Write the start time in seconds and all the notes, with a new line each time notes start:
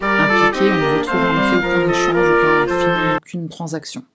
0.00 G3 G4 A#4 D5
0.28 F4 A4
0.51 C4 D#4 G4 D#5
0.79 A#3 D4
1.06 A3 C4 C5 F5
1.34 G3
1.60 F3 F4 A#4
1.87 A4 D#5
2.13 A#3 A#4 D5
2.66 F3 A4 C5
2.94 D#4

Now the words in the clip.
impliquée. On ne retrouve en effet aucun échange, aucun film, aucune transaction.